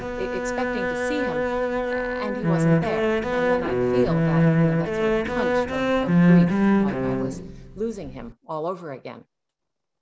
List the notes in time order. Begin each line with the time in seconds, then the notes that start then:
0.00 B3
2.42 E3
2.85 A3
3.22 B3
3.67 B2
4.06 E3
4.85 A3
5.28 B3
5.69 C4
6.07 F3
6.49 G3
6.92 C3